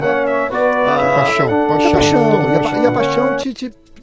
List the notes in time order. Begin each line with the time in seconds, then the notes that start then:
0.00 A#3 C#4 C#5 F#5
0.26 E5
0.49 B3 F#4 B4 D5
0.98 C#4 E4 E5
1.24 A4
1.47 D4 F#5
1.96 D3
2.47 D4
2.71 B4
2.95 A#3 C#4 C#5